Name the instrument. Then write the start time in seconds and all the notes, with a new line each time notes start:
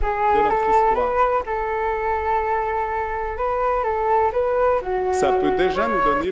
flute
0.02 G#4
0.49 A4
0.94 B4
1.46 A4
3.37 B4
3.83 A4
4.32 B4
4.81 F#4
5.75 C#5